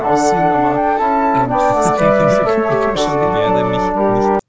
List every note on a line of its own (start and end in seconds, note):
0.00 0.50 D3
0.00 0.98 D4
0.00 1.49 A4
0.00 0.74 F#5
0.51 1.00 D4
0.75 0.97 G5
0.97 1.49 C#4
0.97 1.47 E4
0.97 1.47 A5
1.47 1.74 B3
1.47 1.96 D4
1.47 2.47 D5
1.47 1.73 G5
1.73 1.97 A3
1.73 1.97 F#5
1.96 2.45 G3
1.96 2.44 B4
1.96 2.94 E5
2.44 2.94 A3
2.44 2.68 A4
2.44 2.96 C#5
2.68 2.93 G4
2.94 3.43 D3
2.94 3.44 F#4
2.94 3.95 A4
2.94 3.92 D5
3.44 3.94 F#3
3.44 4.39 D4
3.94 4.39 G3
3.94 4.39 G4
3.94 4.39 A#4